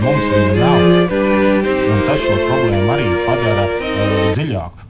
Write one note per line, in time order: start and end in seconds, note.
0.00 0.55 G#3
0.00 0.53 D#4
0.00 0.51 C5
0.00 0.56 C5
0.51 1.09 F3
0.51 1.07 F4
0.51 1.06 G#4
0.51 1.08 D5
1.08 1.64 G3
1.08 1.63 D4
1.08 2.17 G4
1.08 1.62 B4
1.62 1.87 C4
1.62 2.18 D#4
1.62 2.71 C5
1.87 2.14 A#3
2.17 2.72 A3
2.17 3.82 F4
2.17 2.71 C5
2.71 3.79 A#3
2.71 4.08 A#4
2.71 3.80 D5
3.79 4.33 C4
3.79 4.35 D#4
3.79 4.34 D#5
4.08 4.35 A4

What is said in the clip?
mums viņu nav. Un tas šo problēmu arī padara uh, dziļāku.